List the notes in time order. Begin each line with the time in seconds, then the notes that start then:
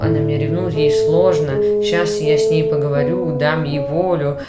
0.00 A2
0.74 A3
1.50 G#3
2.22 A3
2.94 B3
3.71 C#4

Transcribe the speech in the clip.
она меня ревнует, ей сложно, сейчас я с ней поговорю, дам ей волю,